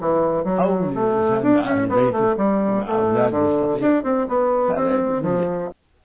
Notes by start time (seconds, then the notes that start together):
0.00 E3
0.44 F#3
0.94 A3
1.42 D4
1.64 C#4
1.89 B3
2.12 A3
2.37 G3
2.86 A3
3.30 D3
3.81 D4
4.03 C4
4.27 B3
4.75 C4
5.22 F3